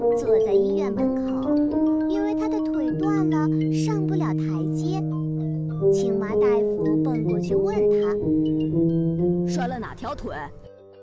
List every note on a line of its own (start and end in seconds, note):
0.00 0.24 A#3
0.25 0.48 A3
0.48 0.96 G3
0.96 1.45 C4
1.45 1.69 D4
1.72 2.90 D#4
2.90 5.80 D#3
5.80 6.28 G3
6.29 6.77 G#3
6.77 7.24 D#3
7.24 7.48 F3
7.49 7.72 G3
7.72 8.21 G#3
8.21 8.70 D#3
8.72 9.18 E3
9.18 9.66 F3